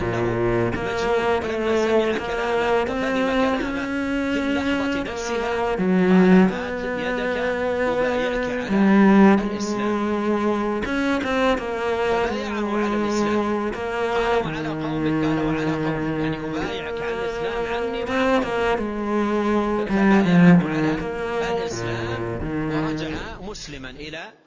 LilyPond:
\new Staff \with { instrumentName = "cello" } { \time 4/4 \tempo 4 = 83 ais,4 ais4 a4 ais4 | c'4 cis'2 ais4 | fis4 b2. | g4 gis2 cis'8 c'8 |
ais4 gis2 ais4 | dis2. ais4~ | ais4 c'8 ais8 gis4. g8 | f8 dis8 ais4 ais,4 dis4 | }